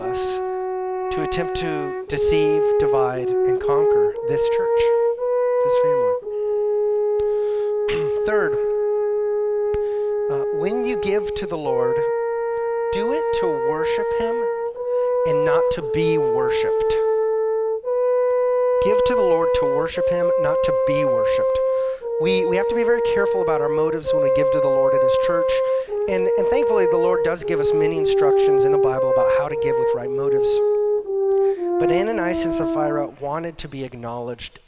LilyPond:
\new Staff \with { instrumentName = "horn" } { \time 4/4 \tempo 4 = 58 fis'2 gis'4 fis'8 gis'8 | ais'4 b'4 gis'2~ | gis'2.~ gis'16 ais'8.~ | ais'2~ ais'16 b'4 a'8.~ |
a'4~ a'16 b'2 c''8.~ | c''4~ c''16 ais'2 c''8.~ | c''4 gis'16 ais'4~ ais'16 gis'8 g'4 | c''8 ais'8 gis'4 g'8 f'8 e'4 | }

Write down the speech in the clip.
us to attempt to deceive, divide, and conquer this church, this family. Third, uh, when you give to the Lord, do it to worship Him and not to be worshiped. Give to the Lord to worship Him, not to be worshiped we, we have to be very careful about our motives when we give to the Lord and His church. And, and thankfully, the Lord does give us many instructions in the Bible about how to give with right motives. But Ananias and Sapphira wanted to be acknowledged